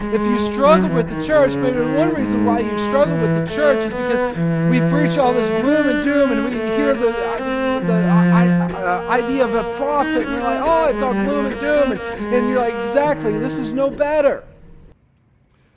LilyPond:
\new Staff \with { instrumentName = "cello" } { \time 4/4 \tempo 4 = 138 gis4. fis8 e8 dis8 cis4 | dis4 gis,4 gis4 e4 | a4 b4 e2 | a4 d'4 cis'4 a4 |
ais4 c'4 f2 | ais2. dis'8 cis'8 | c'8 ais8 gis8 g8 gis8 ais8 c'8 ais8 | gis4 ais4 dis2 | }